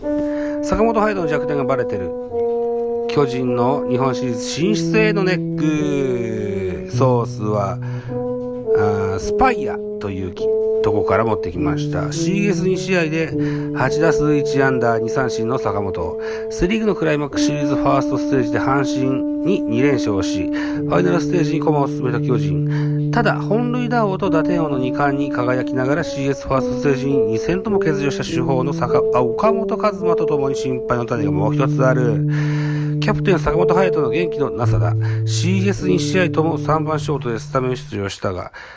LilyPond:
\new Staff \with { instrumentName = "tuba" } { \time 4/4 \tempo 4 = 52 d'4 b4 ais4 b4 | e4 fis4 b,4 b8 a8 | gis4 a4 d8 e8 fis8 d8 | a2. d'4~ |
d'2 d2~ | d4 d'4. cis'8 b8 a8 | g8 e8 a8 g8 a4 d4~ | d4 a4 a,4 d4 | }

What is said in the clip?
う。坂本隼人の弱点がバレてる。巨人の日本シリーズ進出へのネック。ソースは、あースパイアという とこから持ってきました？CS2 試合で 8打数1安打2三振の坂本。セリーグのクライマックスシリーズファーストステージで阪神に2連勝し、ファイナルステージに駒を進めた巨人。ただ、本塁打王と打点王の2冠に輝きながら CS ファーストステージに2戦とも欠場した主砲の坂あ岡本和真と共に心配の種がもう一つある。キャプテン坂本隼人の元気のなさだ。CS2 試合とも3番ショートでスタメン出場したが、